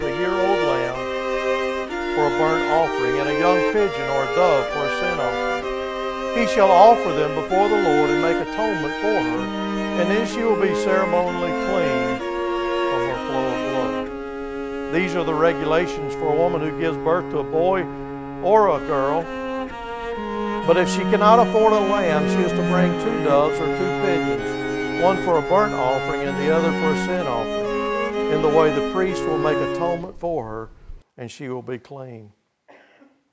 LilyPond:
<<
  \new Staff \with { instrumentName = "violin" } { \time 4/4 \tempo 4 = 64 d''4 dis''4 f''4 g''4 | f''4 g''8 f''8 dis''2 | f''4 g''4 dis''4 c''4 | f''4 cis''4 dis''4 f''4~ |
f''1~ | f''2 dis''2~ | dis''4 f''4 fis''4 f''4 | fis''4 dis''8 cis''8 dis''4 cis''4 | }
  \new Staff \with { instrumentName = "violin" } { \time 4/4 ais'4 c''4 ais'4. c''8 | d''2 c''2 | ais'2. gis'4 | c''4 ais'4. gis'4.~ |
gis'1~ | gis'4 ais'2 gis'4~ | gis'1 | ais'4 gis'2. | }
  \new Staff \with { instrumentName = "viola" } { \time 4/4 f'4 g'4 f'4 g'8 a'8 | ais'8 gis'8 g'2 gis'4 | f'4 dis'2. | c'4 f'4 dis'4 cis'4~ |
cis'1~ | cis'2. c'8 ais8 | c'4 cis'4 dis'4 cis'4~ | cis'4. c'16 ais16 c'4 f'4 | }
  \new Staff \with { instrumentName = "cello" } { \time 4/4 ais4 c'4 d'4 dis'4 | ais4 b4 c'2 | d'4 dis'4 g4 gis4 | a4 ais4 c'4 cis'4~ |
cis'4 cis2. | cis'8 c'8 ais8 gis8 fis4 gis8 fis8 | f8 dis8 cis4 c4 cis4 | fis4 gis2 cis4 | }
>>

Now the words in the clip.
a year old lamb for a burnt offering, and a young pigeon or a dove for a sin offering. He shall offer them before the Lord and make atonement for her, and then she will be ceremonially clean from her flow of blood. These are the regulations for a woman who gives birth to a boy or a girl but if she cannot afford a lamb, she is to bring two doves or two pigeons, one for a burnt offering and the other for a sin offering. In the way the priest will make atonement for her, and she will be clean.